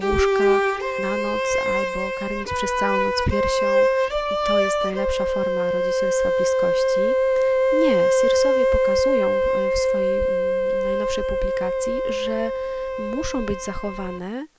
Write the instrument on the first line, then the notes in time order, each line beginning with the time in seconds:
violin
0.00 G4
0.80 C5
2.46 B4
3.29 C5
4.10 D5
4.95 C5